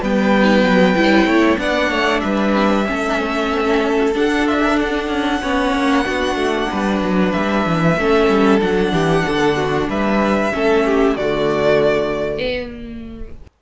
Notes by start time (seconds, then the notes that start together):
0.00 G3 B3 B4 G5
0.62 F#3
0.95 G3 E4
1.25 A3 C#5
1.57 B3 D4 D5 F#5
1.89 A3 C#5
2.20 G3 B4 E5
2.85 A3 C#4 A4
4.14 D4 F#5
4.47 E5
4.80 F#5
5.07 C#4
5.41 B3 C#4 C#5
5.73 A#3
6.04 B3 D4 F#4
6.35 A3
6.71 G3 B4
7.01 F#3
7.31 G3 E5
7.65 E3
7.97 A3 C#4 A4
8.29 G3
8.59 F#3 D4 F#5
8.92 E3 G4
9.25 D3 A4
9.56 F#4
9.88 G3 B4 E5
10.52 A3 C#4 A4
10.85 G4
11.16 D3 A3 F#4 D5